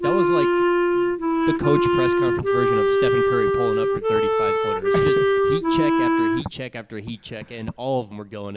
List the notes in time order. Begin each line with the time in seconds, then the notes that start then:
0.00 F4
1.18 E4
1.60 F4
2.43 G4
4.01 A4
4.82 G4
5.61 E4